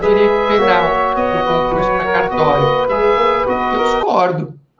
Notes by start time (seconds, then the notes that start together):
0.00 G#3 G#4 B4 E5
0.58 A#3 F#4 C#5
1.15 B3 D#5
1.43 B4
1.74 F#3 C#5
2.03 A#4
2.30 B3 B4 D#5
2.58 A#3
2.88 G#3 G#4 E5
3.16 A#3
3.46 B3 F#4 D#5
3.74 A#4